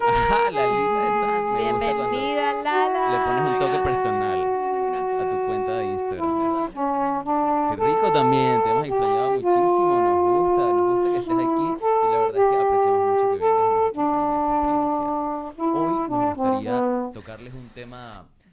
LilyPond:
\new Staff \with { instrumentName = "saxophone" } { \time 4/4 \tempo 4 = 112 ais'4 gis'2.~ | gis'4 fis'2.~ | fis'2.~ fis'8 e'8~ | e'8 cis'4 d'4 a'4.~ |
a'8 g'4 f'2~ f'8~ | f'4 e'4 a'4 g'4~ | g'4 a'4 d'2~ | d'4 e'4 d'8 c'8 b4 | }